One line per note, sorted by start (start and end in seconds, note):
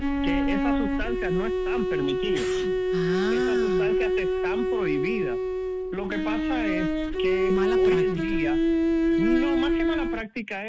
0.00 1.02 C#4
1.04 6.09 F#4
6.09 7.10 D#4
7.13 8.15 F#4
8.15 10.19 E4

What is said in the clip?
que esas sustancias no están permitidas. Ah. Esas sustancias están prohibidas. Lo que pasa es que Mala hoy práctica. en día, no más que mala práctica